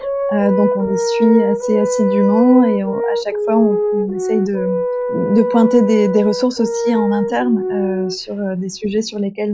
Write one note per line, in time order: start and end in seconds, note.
0.00 0.40 C#5
0.40 0.79 B4
0.79 1.60 A#4
1.60 2.83 B4
2.84 3.25 A#4
3.28 4.08 G#4
4.08 4.49 F#4
4.53 6.56 B4
6.56 7.37 A#4
7.37 8.19 F#4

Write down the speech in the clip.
Euh, donc on les suit assez assidûment et à chaque fois on, essaye de, pointer des, ressources aussi en interne euh, sur euh, des sujets sur lesquels